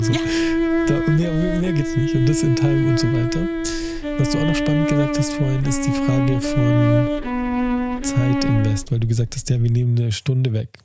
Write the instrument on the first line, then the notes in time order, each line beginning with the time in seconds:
viola
0.00 E4
1.21 D#4
1.64 E4
4.01 D4
5.64 C#4
6.41 D4
7.23 B3
8.01 C#4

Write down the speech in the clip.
So. Ja. Da, mehr, mehr, geht's nicht. Und das in Time und so weiter. Was du auch noch spannend gesagt hast vorhin, ist die Frage von Zeitinvest, weil du gesagt hast, ja, wir nehmen eine Stunde weg.